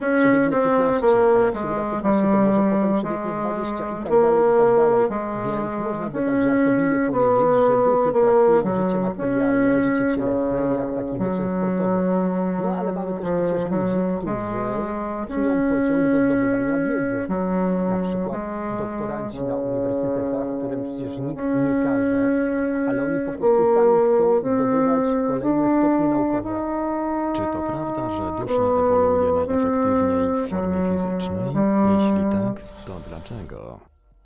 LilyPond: \new Staff \with { instrumentName = "bassoon" } { \time 4/4 \tempo 4 = 59 cis'8 c'8 ais8 gis8 g4 gis4 | ais4 gis4 cis'4 b4 | ais8 fis8 cis'4 cis4 fis4~ | fis4 f8 fis8 gis4 cis'4~ |
cis'4 fis4 gis4 cis4~ | cis4 cis'2 ais4 | c'4 d'4 dis'2 | b4 c'4 fis4 g4 | }